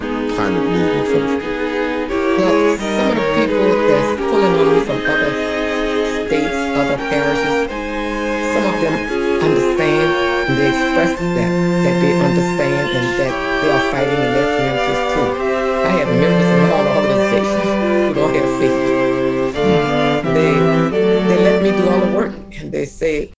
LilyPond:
<<
  \new Staff \with { instrumentName = "violin" } { \time 4/4 \tempo 4 = 86 gis'2. cis''4 | dis''8 cis''8 b'4 ais'8 gis'8 dis''4~ | dis''4 f''4 g''4 gis''4~ | gis''2 g''2 |
a''2. g''4 | f''2 e''4 d''4~ | d''2 c''2 | f''4 e''4 d''2 | }
  \new Staff \with { instrumentName = "violin" } { \time 4/4 dis'2 gis'4 g'8 gis'8 | ais'4 gis'4 g'4 gis'4~ | gis'2 ais'4 c''4~ | c''4 gis'4 cis''4 c''4~ |
c''2. cis''4 | d''2 c''2~ | c''4 b'4 g'2 | d''4 g'4 a'4 g'4 | }
  \new Staff \with { instrumentName = "viola" } { \time 4/4 b8 cis'8 dis'8 cis'8 dis'4 e'4 | dis'2 cis'4 dis'4~ | dis'4 cis'2 dis'4~ | dis'4 f'2 e'4 |
f'2. g'4 | a'4 g'2 a'4 | g'4. f'8 e'2 | a8 b8 c'4 a4 b4 | }
  \new Staff \with { instrumentName = "cello" } { \time 4/4 gis8 ais8 b8 ais8 b4 ais8 gis8 | g8 dis8 gis4 ais4 c'4~ | c'4 cis'4 ais4 gis4~ | gis4 cis'8 c'8 ais4 c'4 |
f2 f'4 e'4 | d'4 b4 c'4 f4 | g2 c2 | d4 e4 fis4 g4 | }
>>